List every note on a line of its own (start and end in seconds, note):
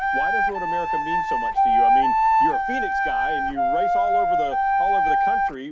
0.00 0.50 G5
0.53 1.53 A5
1.55 2.02 G5
2.02 2.51 A5
2.51 3.51 G5
3.55 4.50 F5
4.50 5.50 G5